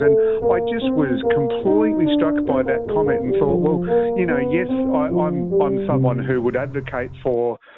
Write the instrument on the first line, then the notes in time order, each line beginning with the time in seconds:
tuba
0.00 A3
0.41 A#3
0.81 C4
1.23 A#3
1.65 D#4
2.04 D4
2.47 C4
2.65 A#3
2.87 G#3
3.05 A#3
3.27 G3
3.48 F3
3.87 A#3
4.27 B3
4.68 C4
5.10 F3
5.50 G3
5.89 C3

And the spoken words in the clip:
And I just was completely struck by that comment and thought, well, you know, yes, I, I'm I'm someone who would advocate for